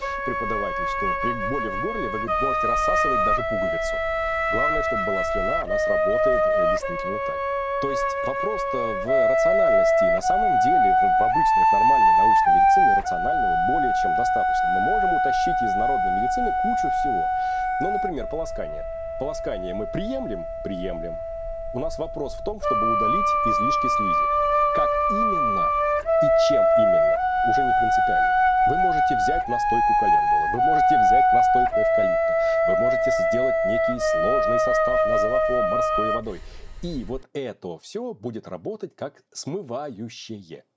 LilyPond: \new Staff \with { instrumentName = "flute" } { \time 4/4 \tempo 4 = 53 cis''2 dis''4 e''4~ | e''4 dis''4 cis''2 | e''4 fis''4 a''4 g''8 fis''8~ | fis''1 |
e''1 | d''2. e''4 | fis''2 gis''4 fis''4 | e''2 dis''2 | }